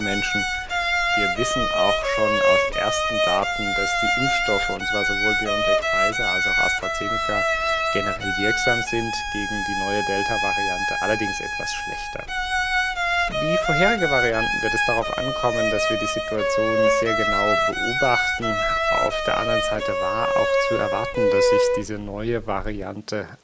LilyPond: \new Staff \with { instrumentName = "violin" } { \time 4/4 \tempo 4 = 88 fis''4 f''4 dis''4 cis''4 | dis''4 f''2 fis''4 | dis''8 e''8 fis''4 e''2 | fis''4 gis''2.~ |
gis''2 fis''4 f''8 dis''8 | f''8 fis''8 gis''4 dis''2 | cis''4 e''4 fis''4 e''4 | dis''4 cis''2 b'4 | }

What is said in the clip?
Menschen. Wir wissen auch schon aus ersten Daten, dass die Impfstoffe, und zwar sowohl BioNTech Pfizer als auch AstraZeneca, generell wirksam sind gegen die neue Delta-Variante, allerdings etwas schlechter. Wie vorherige Varianten wird es darauf ankommen, dass wir die Situation sehr genau beobachten. Auf der anderen Seite war auch zu erwarten, dass sich diese neue Variante